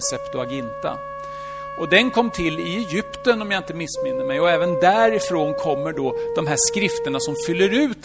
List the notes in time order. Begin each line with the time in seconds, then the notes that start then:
0.00 C#5
3.93 C5
4.92 C#5
5.92 A#4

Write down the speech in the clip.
Septuaginta. Och den kom till i Egypten om jag inte missminner mig. Och även därifrån kommer då de här skrifterna som fyller ut